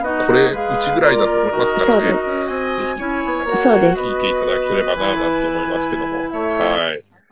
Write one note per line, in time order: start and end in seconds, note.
0.00 0.25 B3
0.00 0.52 D#4
0.00 0.51 F#4
0.00 0.52 D#5
0.26 0.51 A#3
0.51 0.99 G#3
0.51 1.01 G#4
0.51 1.00 B4
0.51 1.03 F5
0.99 1.49 A#3
0.99 1.49 F4
0.99 2.46 A#4
0.99 1.51 D5
1.49 1.99 D#3
1.49 2.96 F#4
1.49 2.47 D#5
2.01 2.25 D#4
2.25 2.48 C#4
2.46 2.97 C4
2.46 2.95 D#5
2.46 3.45 G#5
2.97 3.24 C#4
2.97 3.47 E4
2.97 3.95 C#5
3.24 3.44 B3
3.44 3.93 A#3
3.44 4.94 F#4
3.44 3.95 F#5
3.95 4.94 B3
3.95 6.29 B4
3.95 4.93 D#5
4.94 6.30 E3
4.94 6.78 E4
4.94 6.29 G#5
6.30 6.78 A3
6.30 6.78 C#5
6.30 6.78 E5